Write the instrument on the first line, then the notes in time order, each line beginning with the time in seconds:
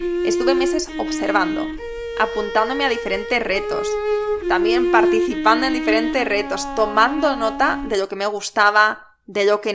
viola
0.00 F4
0.88 D#4
1.78 A#4
3.53 G#4
4.42 F4
5.30 D#4
6.15 C#4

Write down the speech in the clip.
Estuve meses observando, apuntándome a diferentes retos, también participando en diferentes retos, tomando nota de lo que me gustaba, de lo que